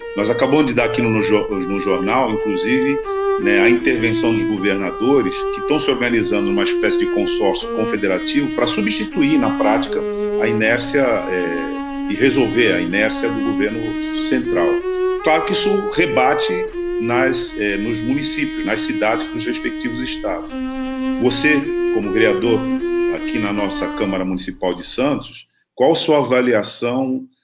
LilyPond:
\new Staff \with { instrumentName = "viola" } { \time 4/4 \tempo 4 = 79 ais'4 a'4 g'4 a'4 | g'8 f'8 e'4 g'2 | f'2 ais8 dis'4. | cis'4 gis4 cis'2 |
dis'4 cis'4 dis'4 f'8 fis'8 | gis'4 a'4 f'4 dis'4~ | dis'2. c'4 | cis'8 f'8 fis'8 c'8 f'8 dis'8 d'4 | }